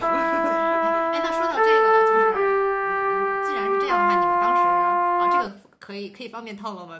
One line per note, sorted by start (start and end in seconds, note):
0.01 1.56 E4
1.56 2.34 A4
2.34 3.89 G4
3.89 5.44 F4